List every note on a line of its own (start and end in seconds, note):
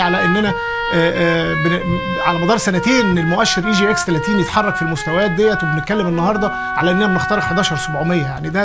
0.00 0.44 G#4
0.46 1.13 A#4
1.13 1.36 C5
1.37 1.79 C#5
1.79 2.69 C5
2.73 3.15 A#4
3.15 3.38 G#4
3.38 3.61 F#4
3.61 4.06 F4
4.06 4.51 A#4
4.51 4.95 F#4
4.95 5.40 G#4
5.40 5.85 F#4
5.89 6.09 D#4
6.09 6.32 B3
6.32 8.54 F#4